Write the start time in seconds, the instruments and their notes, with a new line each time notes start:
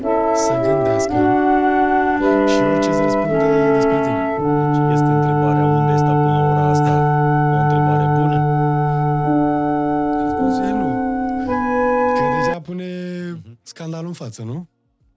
0.00 tuba C#4, clarinet E4, saxophone A4, flute E5
0.58 saxophone G4
1.08 clarinet D4, tuba D4, saxophone F#4, flute F#5
2.19 tuba G3, saxophone B4, flute E5
3.27 tuba A3, clarinet C#4, saxophone A4
4.37 tuba D3, clarinet D4, flute F#5
9.24 tuba D4
10.37 tuba C4
11.45 tuba B3, saxophone B4, flute G#5